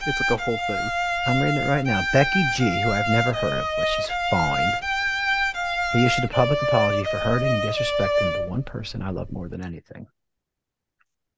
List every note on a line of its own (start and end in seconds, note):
0.00 0.37 G5
0.38 1.85 F5
1.85 2.59 G5
2.59 3.33 F5
3.33 4.07 D#5
4.08 4.81 F5
4.81 5.53 G5
5.53 6.28 F5
6.32 7.03 D5
7.03 7.76 D#5
7.76 8.50 D5